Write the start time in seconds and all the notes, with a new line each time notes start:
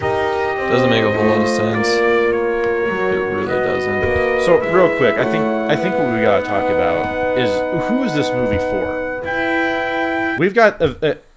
0.00 D#4 G4 A#4 D#5
0.56 C4 C5
1.15 A3 F4
1.74 A#3 A#4 D5
2.32 C#5
2.88 F#3 F#4
3.44 B3 B4 D#5
4.03 A#3
4.61 G#3 E4 E5
5.17 A3 C#5 F#5
5.74 B3 B4
6.35 D#4
9.22 E4 G5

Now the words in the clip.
Doesn't make a whole lot of sense. It really doesn't. So real quick, I think I think what we gotta talk about is who is this movie for? We've got a, a,